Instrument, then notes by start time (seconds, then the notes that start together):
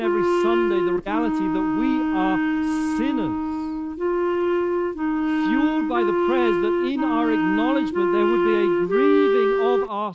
clarinet
0.00 F4
1.07 D#4
3.97 F4
4.94 D#4
5.92 F4
6.94 D#4
7.91 F4
8.87 G4